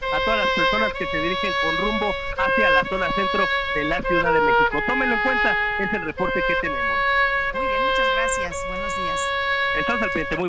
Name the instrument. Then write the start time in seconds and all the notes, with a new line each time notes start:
oboe
0.01 C5
0.93 C#5
2.36 C5
2.84 C#5
4.03 C5
4.24 A#4
4.70 G#4
6.17 C5
6.63 C#5
7.53 C5
8.50 C#5